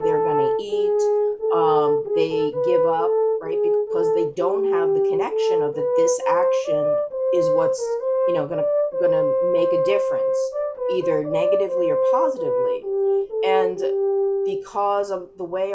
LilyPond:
\new Staff \with { instrumentName = "horn" } { \time 4/4 \tempo 4 = 131 a'4. gis'4. a'4~ | a'8 gis'8 a'8 b'4 a'4 gis'8~ | gis'8 a'4 g'2 a'8~ | a'8 b'4 c''4 d''4 c''8~ |
c''4 ais'8 c''4 d''4 c''8~ | c''2. d''8 b'8 | c''8 d''4 c''4. b'4 | g'4 a'4 g'2 | }